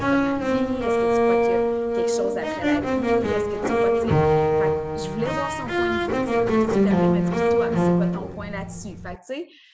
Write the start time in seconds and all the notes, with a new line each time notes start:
0.00 C#4
0.40 C4
0.81 A#3
2.43 D#4
2.62 D4
2.83 C4
3.02 A#3
3.23 G#3
3.68 A#3
4.10 D#3
5.26 D#4
5.68 F4
6.11 C4
6.26 A#3
6.48 A3
6.71 G3
6.91 F3
7.32 A#3
7.74 F3